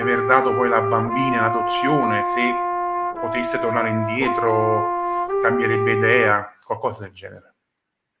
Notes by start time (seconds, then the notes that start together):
0.00 G4
1.07 F4
3.14 E4
4.24 F4
5.28 G4